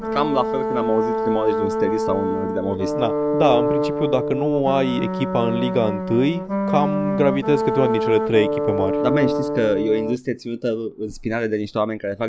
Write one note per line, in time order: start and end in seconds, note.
0.00 2.77 A3
2.77 4.61 D3
4.64 6.47 F#3
6.47 7.40 G3
7.41 8.30 A3
8.30 10.15 D3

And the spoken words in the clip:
Cam la fel când am auzit prima oară de un stelist sau un uh, dinamovist. Da, da, în principiu, dacă nu ai echipa în Liga 1, cam gravitezi câte una din cele trei echipe mari. Dar, men, știți că e o industrie ținută în spinare de niște oameni care fac